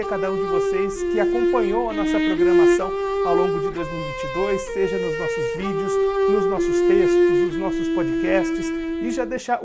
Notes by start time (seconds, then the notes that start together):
0.02 G4
0.95 F4
1.90 D#4
2.37 F4
2.79 G4
3.76 C5
4.67 A#4
5.62 G4
6.56 F4
7.50 E4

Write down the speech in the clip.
a cada um de vocês que acompanhou a nossa programação ao longo de 2022, seja nos nossos vídeos, nos nossos textos, nos nossos podcasts, e já deixar